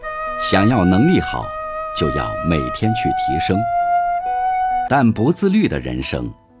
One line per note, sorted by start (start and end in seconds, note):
0.02 0.70 D#5
0.70 1.40 F#5
1.40 2.79 D#5
2.80 3.50 F#5
3.50 4.19 F5
4.19 4.88 F#5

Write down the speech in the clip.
想要能力好，就要每天去提升。但不自律的人生，